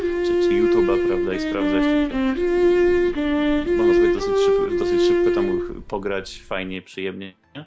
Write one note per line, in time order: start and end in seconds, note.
0.00 1.30 F4
1.31 1.57 D#4
1.57 2.10 D4
2.10 2.35 C4
2.35 3.14 F4
3.14 3.65 D4
3.65 4.17 F4
4.19 4.68 G4
4.68 5.72 F4